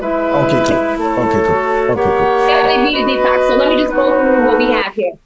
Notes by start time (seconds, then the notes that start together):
0.00 G#3 E4 B4 E5
0.97 A3 A4 C#5
1.48 F#4
1.94 A#3 G4 C#5 F#5
2.91 B3 F#4 B4 D#5
3.85 D#4 F#4 B4
4.36 A3